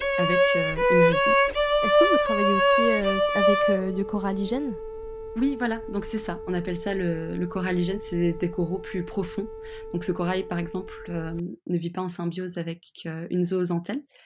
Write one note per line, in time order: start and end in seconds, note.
0.00 0.75 C#5
0.76 1.12 B4
1.12 1.49 C#5
1.54 2.25 D5
2.25 3.01 C#5
3.03 3.79 D5
3.79 11.39 A4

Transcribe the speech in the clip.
avec euh, une résine. Est-ce que vous travaillez aussi euh, avec du coralligène oui, voilà. Donc c'est ça. On appelle ça le, le coralligène. C'est des coraux plus profonds. Donc ce corail, par exemple, ne vit pas en symbiose avec une zoozanthelle.